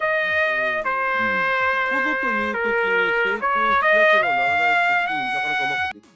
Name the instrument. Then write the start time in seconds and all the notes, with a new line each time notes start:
trumpet
0.00 D#5
0.84 C5
2.53 A#4
3.40 C#5
3.82 D#5
4.23 F5
5.07 F#5